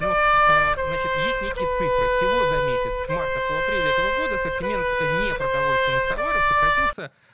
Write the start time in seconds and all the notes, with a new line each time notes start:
0.00 D5
0.77 C5
1.56 B4
3.08 C5
4.62 B4
5.39 C5
6.16 D5